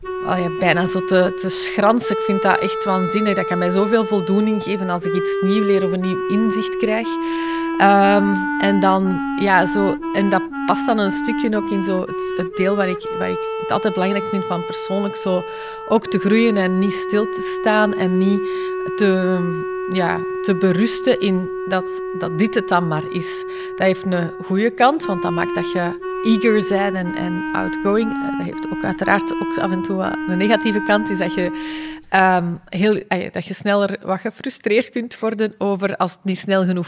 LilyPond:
\new Staff \with { instrumentName = "clarinet" } { \time 4/4 \tempo 4 = 60 fis'2 a'2~ | a'4 g'4 fis'4 e'4 | d'4 cis'8 d'8 e'8 cis'8 d'8 e'8 | fis'8 gis'8 a'2. |
fis'1~ | fis'1~ | fis'4 f'4 fis'4 dis'4 | cis'8 dis'8 e'4 dis'2 | }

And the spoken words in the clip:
ja, bijna zo te, te schransen. Ik vind dat echt waanzinnig. Dat kan mij zoveel voldoening geven als ik iets nieuw leer of een nieuw inzicht krijg. Um, en dan, ja, zo, en dat past dan een stukje ook in zo het, het, deel waar ik, waar ik het altijd belangrijk vind van persoonlijk zo ook te groeien en niet stil te staan en niet te, ja, te berusten in dat, dat dit het dan maar is. Dat heeft een goede kant, want dat maakt dat je eager zijn en, en outgoing. Eh, dat heeft ook uiteraard ook af en toe een negatieve kant, is dat je, um, heel, dat je sneller wat gefrustreerd kunt worden over als het niet snel genoeg